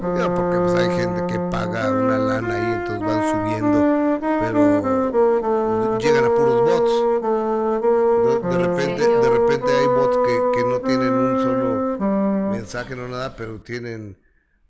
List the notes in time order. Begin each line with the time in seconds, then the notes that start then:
0.00 F3
1.79 C4
2.41 F4
2.99 D#4
3.59 D4
4.20 D#4
4.52 D4
4.82 C4
5.11 A#3
5.41 A3
6.01 A#3
7.21 A3
7.81 A#3
8.41 F3
8.98 A#3
9.59 B3
10.81 C4
11.98 G3